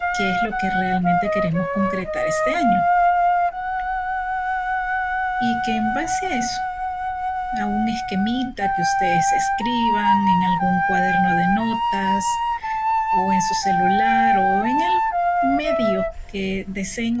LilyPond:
\new Staff \with { instrumentName = "flute" } { \time 4/4 \tempo 4 = 119 f''4 fis''4 f''8 dis''8 cis''4 | dis''4 f''2 fis''4~ | fis''1~ | fis''1~ |
fis''4 g''2 ais''4~ | ais''4 g''2 ais''4~ | ais''4 a''2 g''4~ | g''4 a''4 f''4 e''4 | }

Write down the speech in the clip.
¿qué es lo que realmente queremos concretar este año? Y que en base a eso, a un esquemita que ustedes escriban en algún cuaderno de notas o en su celular o en el medio que deseen